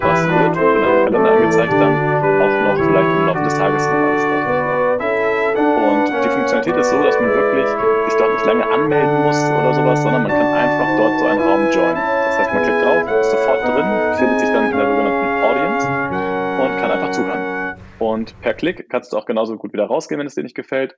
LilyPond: <<
  \new Staff \with { instrumentName = "trumpet" } { \time 4/4 \tempo 4 = 108 b'4 c''4 d''2 | b'4 cis''4 d''2~ | d''4 e''4 fis''2 | d''2 cis''2 |
fis''2~ fis''8 a''4.~ | a''8 gis''4 a''4 gis''4 fis''8~ | fis''4. gis''4 f''4.~ | f''4 fis''2. | }
  \new Staff \with { instrumentName = "horn" } { \time 4/4 g'8 fis'8 e'4 a'4 g'8 fis'8 | g'2 a'2 | b'4 a'4. b'8 cis''4 | b'2 a'2~ |
a'2~ a'8 d''4 c''8 | b'4. cis''4 gis'4 cis''8~ | cis''8 b'8 a'8 gis'2~ gis'8~ | gis'4 ais'2. | }
  \new Staff \with { instrumentName = "trombone" } { \time 4/4 e'8 d'8 c'8 b8 a4 d'4~ | d'4 e'4 fis'2~ | fis'4 e'4 d'4 cis'4 | fis'4 e'2. |
d'2~ d'8 fis'4.~ | fis'8 e'2.~ e'8~ | e'8 dis'2 cis'4.~ | cis'1 | }
  \new Staff \with { instrumentName = "tuba" } { \time 4/4 e4 a8 g8 fis8 e8 d4 | g4 e4 d4 d'4 | b4 cis'4 d'4 ais4 | b8 a8 gis4 a2 |
d2~ d8 d'4 dis'8~ | dis'8 e'4 cis'4 b4 a8~ | a8 b4 c'4 cis'4.~ | cis'8 cis8 fis2. | }
>>